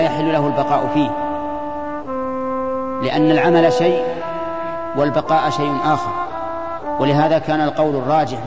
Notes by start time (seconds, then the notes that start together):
0.00 D4
2.04 C4
3.14 B3
4.18 E4
5.26 F4
6.28 E4
6.81 D4